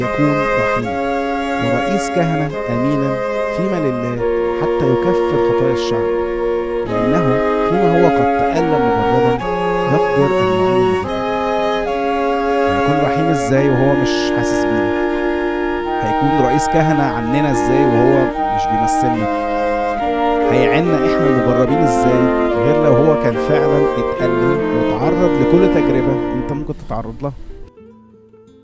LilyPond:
<<
  \new Staff \with { instrumentName = "flute" } { \time 4/4 \tempo 4 = 72 dis''4 f''2 dis''4~ | dis''4 cis''2.~ | cis''16 dis''4 f''4 fis''4 gis''8.~ | gis''16 ais''4 gis''4 f''4.~ f''16~ |
f''16 gis''2~ gis''8. g''4~ | g''8 gis''4. g''4 f''4~ | f''4 dis''4 f''8 dis''8 d''4 | c''2 ais'2 | }
  \new Staff \with { instrumentName = "violin" } { \time 4/4 c''4 cis''2 c''4~ | c''4 ais'2.~ | ais'16 gis'2 ais'4 cis''8.~ | cis''4~ cis''16 dis''4 cis''4.~ cis''16~ |
cis''16 ais'2.~ ais'8.~ | ais'2. c''4 | ais'8 gis'8 g'4 f'2 | g'4 f'8 dis'8 d'2 | }
  \new Staff \with { instrumentName = "viola" } { \time 4/4 gis'1~ | gis'4 f'2.~ | f'16 dis'4 cis'2 gis'8.~ | gis'16 fis'4 gis'2~ gis'8.~ |
gis'16 f'2. dis'8.~ | dis'4 f'4 dis'2 | d'4 dis'4 c'4 ais4~ | ais4 a4 f2 | }
  \new Staff \with { instrumentName = "bassoon" } { \time 4/4 gis4 cis'2 gis4~ | gis4 ais2.~ | ais16 c'4 cis'4 ais4 f8.~ | f16 fis4 c'4 cis'4.~ cis'16~ |
cis'16 d'2~ d'8. dis'4~ | dis'4 d'4 dis'4 gis4 | ais4 c'4 a4 ais4 | dis4 f4 ais,2 | }
>>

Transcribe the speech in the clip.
يكون رحيما. ورئيس كهنة أمينا فيما لله حتى يكفر خطايا الشعب لأنه فيما هو قد تألم مجربا يقدر أن يعين المجربين. هيكون رحيم إزاي وهو مش حاسس بينا؟ هيكون رئيس كهنة عننا إزاي وهو مش بيمثلنا؟ هيعنا إحنا المجربين إزاي غير لو هو كان فعلا اتألم وتعرض لكل تجربة أنت ممكن تتعرض لها؟